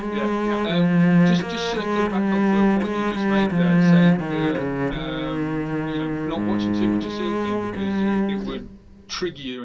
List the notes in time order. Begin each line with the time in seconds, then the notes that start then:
0.00 G#3
0.68 F3
1.41 A#3
1.76 G#3
2.10 G3
2.82 G#3
3.14 G3
3.50 F3
4.19 D#3
4.57 C#3
4.93 D#3
6.35 G#2
7.02 G#3
7.76 G3